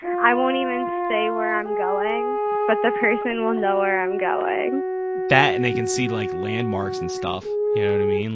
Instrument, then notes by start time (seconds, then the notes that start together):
horn
0.02 F4
1.64 G#4
3.30 F#4
7.41 G#4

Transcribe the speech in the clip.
I won't even say where I'm going, but the person will know where I'm going. that, and they can see like landmarks and stuff. You know what I mean?